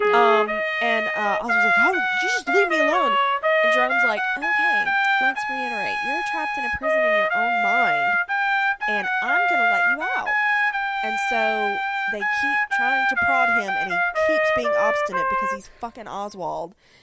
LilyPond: \new Staff \with { instrumentName = "trumpet" } { \time 4/4 \tempo 4 = 123 gis'4 dis''2 f''4 | fis''4 f''8 dis''8 cis''4 dis''4 | f''8 fis''8 gis''4 g''4 gis''4~ | gis''2 dis''4 f''4~ |
f''4 g''4 gis''8 fis''8 f''4~ | f''8 fis''8 gis''4 g''2~ | g''4 gis''4 g''4 f''4 | g''8 f''8 dis''4 d''4 c''4 | }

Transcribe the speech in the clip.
No. Um, and uh, Oswald's like, "Oh, you just leave me alone." And Jerome's like, "Okay, let's reiterate. You're trapped in a prison in your own mind. and I'm going to let you out. And so they keep trying to prod him, and he keeps being obstinate because he's fucking Oswald.